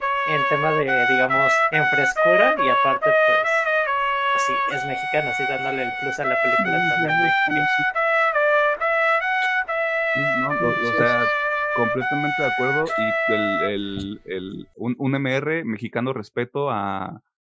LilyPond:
\new Staff \with { instrumentName = "trumpet" } { \time 4/4 \tempo 4 = 140 cis''2 fis''4 e''4 | fis''4 dis''4 cis''4 dis''4 | e''8 dis''8 cis''2 fis''4~ | fis''2~ fis''8 e''4 fis''8~ |
fis''8 g''4 fis''4 e''4 d''8~ | d''8 e''4 fis''4 e''4.~ | e''8 d''2.~ d''8 | fis''2 e''2 | }